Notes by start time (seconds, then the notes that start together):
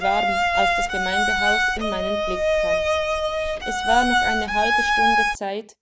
0.00 F5
0.89 F#5
1.80 D#5
3.60 F#5
4.47 G#5